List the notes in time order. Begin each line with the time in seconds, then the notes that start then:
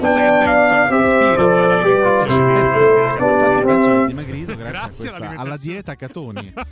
0.00 B3 D4 D5 G5
0.46 F5
0.89 C4 G4 C5 E5
1.36 F3 A4 D5
1.82 G3 G4 B4
2.03 F4
2.28 C3 E4 G4 C5
2.73 A3 A4
3.18 B3 D4 G4 D5
3.63 C4 E5